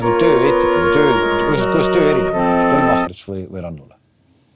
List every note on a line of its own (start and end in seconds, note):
0.00 0.39 A#3
0.00 1.55 F4
0.00 2.31 A#4
0.00 1.54 C#5
0.41 0.80 B3
0.81 1.19 A#3
1.19 1.55 G#3
1.55 2.32 F#3
1.55 2.33 F#4
1.55 3.07 D#5
2.32 3.07 F3
2.32 3.07 C4
2.32 3.07 A4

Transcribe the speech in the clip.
tööeetika või töö, kuidas, kuidas töö erineb näiteks Stelmacherist või, või Rannula